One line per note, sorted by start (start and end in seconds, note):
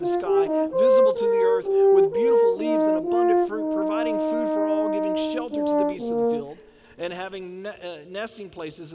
0.00 0.23 F4
0.25 0.46 G4
0.46 0.69 D#4
0.71 1.15 C5
1.15 1.62 A#4
1.64 2.11 G4
2.11 2.56 A#4
2.56 3.02 D#4
3.02 3.49 F4
3.49 5.49 D#4
5.51 5.97 D4
5.98 6.45 A#3